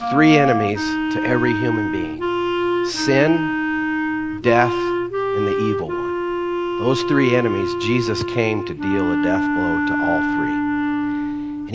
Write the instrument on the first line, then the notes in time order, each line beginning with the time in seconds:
clarinet
0.00 A#3
0.73 D#4
2.18 F4
2.93 D#4
4.42 F4
5.10 G4
5.86 F4
8.76 D4